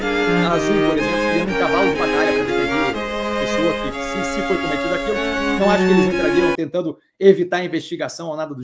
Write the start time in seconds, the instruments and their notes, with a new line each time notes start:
0.00 cello A#3, viola D4, violin G#4 F5
0.26 cello F3
0.49 cello D#3, viola D#4, violin G4 D#5
0.97 cello G#3, violin C5 G#5
1.47 cello A#3, viola C#4, violin A#4 G5
1.93 cello C4, viola D#4, violin G#4 G#5
2.46 cello C#4, viola F4, violin F5
2.67 viola G4, violin A#4
2.93 cello G#3, viola G#4, violin C5 D#5
3.89 cello C#4, violin C#5 F5
5.13 cello A3, viola C#4, violin F#5
5.38 cello G#3
5.60 cello F#3, viola F#4, violin A5
6.10 cello C#4, viola F4, violin G#5
6.35 violin B4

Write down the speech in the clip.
a Azul, por exemplo, criando um cavalo de batalha para defender a pessoa que, se, se foi cometido aquilo, não acho que eles entrariam tentando evitar investigação ou nada do